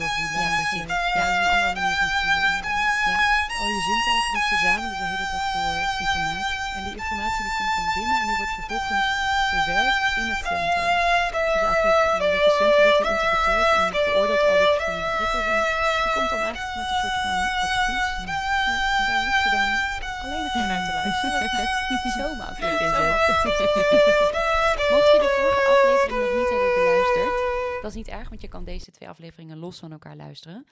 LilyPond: \new Staff \with { instrumentName = "violin" } { \time 4/4 \tempo 4 = 69 gis''4 f''4 g''4 gis''4 | ais''4 gis''8 g''2~ g''8 | a''2 g''2 | f''4 e''4 d''4 e''4 |
d''4 e''2 fis''4~ | fis''4 g''2 fis''4~ | fis''2 e''4 d''4 | e''8 d''8 cis''4 b'2 | }